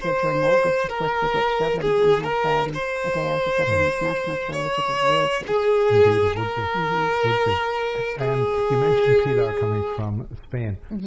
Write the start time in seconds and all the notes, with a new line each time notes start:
0.00 C5
0.88 A#4
1.81 G#4
2.23 A#4
2.74 C5
4.52 C#5
5.46 G#4
6.36 A#4
8.19 G#4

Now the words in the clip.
here during August, of course, we go up to Dublin and have um, a day out at Dublin mm. International Show, which is a real treat. Indeed, it would be. Mm-hmm. It would be. Um, you mentioned Pilar coming from Spain, mm-hmm.